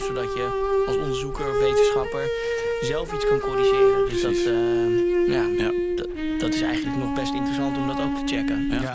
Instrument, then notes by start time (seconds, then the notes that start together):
viola
0.00 G4
1.37 G#4
2.04 A#4
3.08 G#4
3.41 G4
4.11 F4
6.15 D#4
6.83 C#4